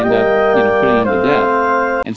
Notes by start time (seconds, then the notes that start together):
0.00 G3 A#3 D#5 G5
0.54 D5
1.04 A3 C4 C5 F5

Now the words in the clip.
end up, you know, putting him to death. And